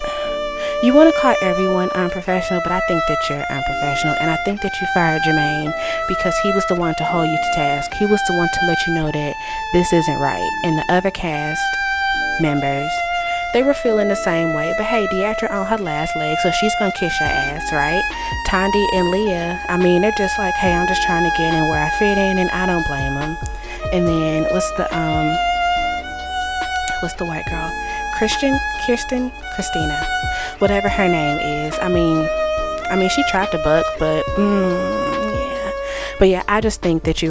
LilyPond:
\new Staff \with { instrumentName = "violin" } { \time 4/4 \tempo 4 = 53 d''2 e''4 f''4 | g''4 e''4 f''4 g''4 | a''2 g''4 f''4 | e''2 f''4 g''8 gis''8 |
ais''4 gis''2.~ | gis''4 dis''4 f''4 fis''4 | gis''2 fis''4 f''4 | dis''4 f''8 dis''8 cis''2 | }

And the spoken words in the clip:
you want to call everyone unprofessional, but I think that you're unprofessional. And I think that you fired Jermaine because he was the one to hold you to task. He was the one to let you know that this isn't right. And the other cast members, they were feeling the same way. But hey, Deatra on her last leg, so she's gonna kiss your ass, right? Tandi and Leah, I mean, they're just like, hey, I'm just trying to get in where I fit in, and I don't blame them. And then what's the um what's the white girl? Christian, Kirsten, Christina, whatever her name is. I mean, I mean, she tried to buck, but mm, yeah. But yeah, I just think that you